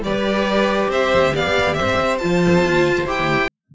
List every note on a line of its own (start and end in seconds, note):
0.00 0.87 G3
0.00 2.20 G4
0.00 0.89 B4
0.00 0.90 D5
0.88 1.31 C4
0.88 1.33 C5
0.88 1.35 E5
1.34 1.76 B3
1.34 1.77 D5
1.34 1.73 F5
1.73 2.19 C4
1.73 3.48 C5
1.73 2.17 E5
2.18 2.64 F3
2.18 3.06 F4
2.18 3.05 A5
2.64 3.06 F4
3.06 3.48 E4
3.06 3.48 G4
3.06 3.48 G5